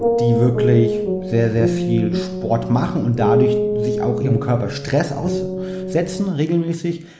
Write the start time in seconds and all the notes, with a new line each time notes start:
0.00 A#3
0.53 G#3
1.04 F#3
1.58 F3
2.11 F#3
3.18 G#3
4.22 C#3
5.25 F#3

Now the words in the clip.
die wirklich sehr, sehr viel Sport machen und dadurch sich auch ihrem Körper Stress aussetzen regelmäßig.